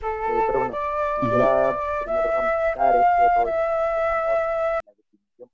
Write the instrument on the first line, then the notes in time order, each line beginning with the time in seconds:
flute
0.02 A4
0.71 D5
2.06 E5
2.77 F5
3.45 E5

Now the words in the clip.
Eh, pero bueno, quisiera primero remontar ese rollo del amor, ¿no? Y la definición.